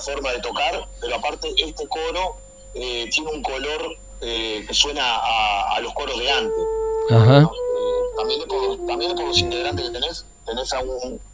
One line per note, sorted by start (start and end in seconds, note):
0.00 6.25 C5
6.25 7.50 A4
7.54 8.12 B4
8.12 8.43 A4
8.48 8.77 G4
8.77 10.02 F4